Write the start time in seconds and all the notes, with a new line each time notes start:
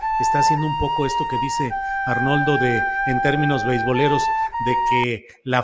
0.00 A5
0.56 A#5
1.69 G5
3.92 A5
4.51 A#5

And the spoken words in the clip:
está haciendo un poco esto que dice Arnoldo de en términos beisboleros de que la